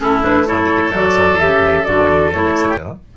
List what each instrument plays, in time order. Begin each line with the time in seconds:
0.00 bassoon A3, clarinet C#4, oboe E4, flute A4
0.22 clarinet D4, flute B4
0.46 clarinet E4, oboe A4, flute C#5
0.92 bassoon F#3, clarinet F#4, flute D5
1.38 bassoon C#3, clarinet G4, flute E5
1.84 bassoon D3, clarinet F#4, flute D5
2.32 bassoon A3, clarinet E4, flute C#5
2.67 oboe G4